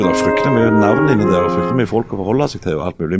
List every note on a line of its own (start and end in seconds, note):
0.00 0.30 C4
0.00 0.89 D#4
0.00 0.61 G#4
0.00 0.59 C5
0.30 0.60 C#4
0.59 0.91 D#4
0.59 1.18 G4
0.59 1.18 A#4
0.89 1.20 D#3
0.89 1.19 C#4
1.18 1.79 F3
1.18 1.82 C4
1.18 1.78 F4
1.18 1.78 G#4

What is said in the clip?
Det er fryktelig mye navn inni der og fryktelig mye folk å forholde seg til. og alt mulig.